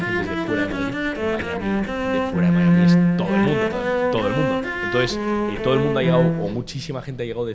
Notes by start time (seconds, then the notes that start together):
0.00 F4
0.26 E4
0.47 D4
0.71 C#4
0.92 D4
1.15 A3
1.41 A#3
1.60 G3
1.86 C4
2.33 F3
3.26 G3
3.48 A3
3.71 B3
4.20 C4
4.63 F4
5.09 G#3
5.58 A3
6.01 E3